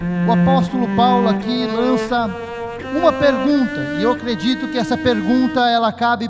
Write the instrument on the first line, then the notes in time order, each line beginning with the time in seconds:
cello
0.00 F3
0.70 G3
1.41 A3
2.09 A#3
2.82 C4
3.50 D4
4.18 D#4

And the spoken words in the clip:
O apóstolo Paulo aqui lança uma pergunta, e eu acredito que essa pergunta ela cabe